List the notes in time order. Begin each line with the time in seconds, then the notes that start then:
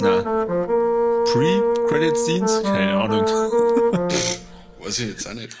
0.00 A#3
0.24 A3
0.47 F3
0.66 A#3
2.39 A3
2.62 G3
3.06 A3
3.49 A#3
3.92 F3